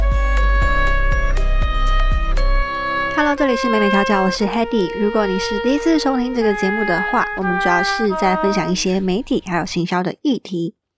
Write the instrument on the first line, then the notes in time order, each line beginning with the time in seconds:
oboe
0.00 C#5
1.33 D#5
2.36 C#5
3.36 C5
4.39 A#4
6.40 G#4
7.41 G4
8.08 D#4